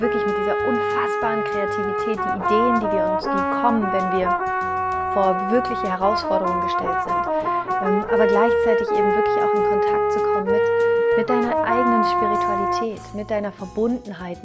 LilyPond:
\new Staff \with { instrumentName = "trombone" } { \time 4/4 \tempo 4 = 149 gis'1~ | gis'4. fis'8 f'4 dis'4 | cis'4. fis'4 f'8 fis'4~ | fis'2. f'8 dis'8 |
f'4 fis'8 f'8 dis'8 f'8 fis'8 gis'8 | ais'2 gis'2~ | gis'2 ais'2 | gis'8 dis'8 f'2. | }